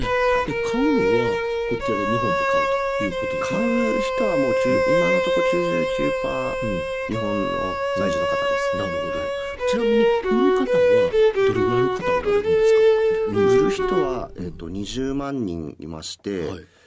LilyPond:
\new Staff \with { instrumentName = "violin" } { \time 4/4 \tempo 4 = 135 b'4 ais'2. | cis''2. c''4~ | c''1~ | c''1 |
cis''1~ | cis''4. b'8 ais'4 fis'4 | b'4 a'8 g'8 fis'4 b'8 gis'8 | a'2 g'4 fis'4 | }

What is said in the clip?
はい。はい、で、買うのは、こちらで日本で買うということですね。買う人はもう、うん、今のところ99%、うん。日本の在住の方ですね、うん、なるほど、はい、ちなみに、売る方は、どれぐらいの方おられるんですか？売る人は、えっ、ー、と、20万人いまして、はい。